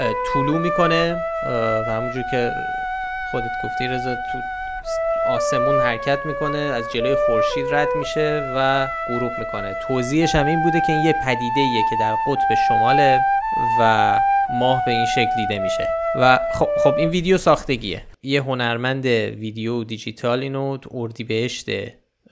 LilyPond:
\new Staff \with { instrumentName = "flute" } { \time 4/4 \tempo 4 = 112 b'4 d''4 e''2 | fis''1~ | fis''4 e''4 d''4 cis''4~ | cis''4 d''4 b'4 e''4~ |
e''2. g''4~ | g''4 a''2 g''4~ | g''4 a''4 g''4 fis''4~ | fis''4 e''2 d''4 | }